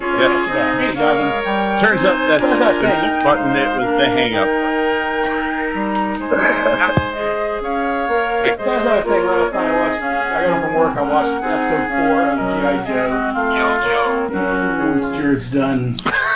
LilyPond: <<
  \new Staff \with { instrumentName = "flute" } { \time 4/4 \tempo 4 = 126 cis''4 dis''4 f''4 g''4 | gis''2 g''4 f''4~ | f''4 g''2. | ais''4 gis''2 dis''4 |
f''2 dis''4 cis''4 | dis''4 f''8 fis''8 gis''4 fis''4~ | fis''4 f''4 dis''8 f''16 fis''16 dis''4 | f''8 dis''8 cis''4 ais'4 gis'4 | }
  \new Staff \with { instrumentName = "oboe" } { \time 4/4 gis'2 cis''2 | c''4 ais'2 c''4 | ais'1~ | ais'4 c''2. |
cis''2 c''4 ais'4 | gis'2. ais'4 | gis'2 ais'4 gis'8 fis'8 | f'2 fis'4. f'8 | }
  \new Staff \with { instrumentName = "clarinet" } { \time 4/4 f'4 dis'4 ais'2 | dis'4 f'4 dis'2 | d'4 dis'2.~ | dis'2. gis'4~ |
gis'4 ais'4 gis'4 f'4 | dis'4 cis'4. c'8 cis'4 | dis'4 cis'2 c'4~ | c'4 ais8 c'8 cis'2 | }
  \new Staff \with { instrumentName = "bassoon" } { \time 4/4 cis'4 c'4 ais8 gis8 g4 | c'4 d'4 dis'4 gis4 | ais4 dis2. | g4 gis2. |
cis'4 ais4 gis4 ais4 | c'4 cis'4 f4 gis8 ais8 | c'4 cis'4 fis4 gis4 | a4 ais4 fis4 cis4 | }
>>